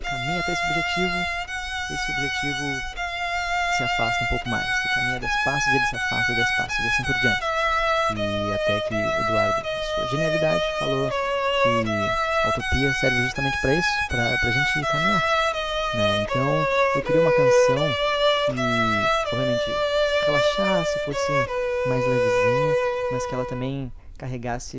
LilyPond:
\new Staff \with { instrumentName = "violin" } { \time 4/4 \tempo 4 = 81 f''2 fis''2 | f''2 fis''4 gis''4 | fis''4 gis''8 fis''8 e''4 dis''4 | e''4 dis''2 cis''4 |
e''4 fis''4 gis''4 fis''4 | e''4 dis''4 cis''4 b'4 | d''4 e''4 d''2~ | d''8 cis''8 b'2. | }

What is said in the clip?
caminha até esse objetivo, esse objetivo se afasta um pouco mais. Tu caminha 10 passos, ele se afasta 10 passos e assim por diante. E até que o Eduardo, na sua genialidade, falou que a utopia serve justamente para isso, para a gente caminhar. Né? Então eu criei uma canção que, obviamente, relaxasse, fosse mais levezinha, mas que ela também carregasse